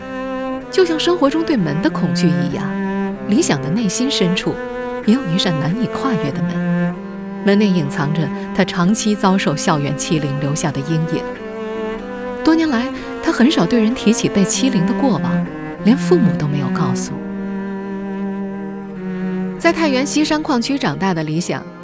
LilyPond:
\new Staff \with { instrumentName = "cello" } { \time 4/4 \tempo 4 = 95 c'4 b4 a8 g8 f4 | g4 c4 a4 b4 | c'4 a4 f4 g4~ | g2 c'2~ |
c'4 b4 a4 b4 | c'8 ais8 a4 ais8 a8 g4 | f8 dis8 f4 fis4 g4~ | g2 fis4 g4 | }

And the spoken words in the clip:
就像生活中对门的恐惧一样，理想的内心深处也有一扇难以跨越的门，门内隐藏着他长期遭受校园欺凌留下的阴影。多年来，他很少对人提起被欺凌的过往，连父母都没有告诉。在太原西山矿区长大的李想，